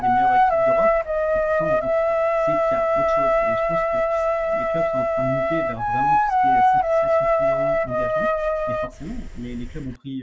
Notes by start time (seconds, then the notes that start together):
0.00 F#5
0.50 E5
1.05 D#5
1.80 E5
5.76 G#5
6.29 F#5
6.82 E5
7.87 D#5